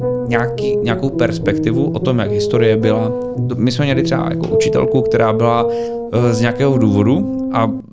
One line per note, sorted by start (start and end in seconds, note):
0.00 0.28 B3
0.31 0.56 A#3
0.56 0.84 G#3
0.87 1.12 F#3
1.12 1.40 E3
1.42 1.69 D#3
1.69 1.97 E3
2.00 2.24 F#3
2.24 2.52 G#3
2.52 2.80 A3
2.82 3.35 B3
3.35 3.91 B2
3.91 4.47 E3
4.48 5.57 A3
5.57 6.12 A#3
6.14 6.69 B3
6.69 7.80 C4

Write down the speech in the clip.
nějaký, nějakou perspektivu o tom, jak historie byla. My jsme měli třeba jako učitelku, která byla eh, z nějakého důvodu a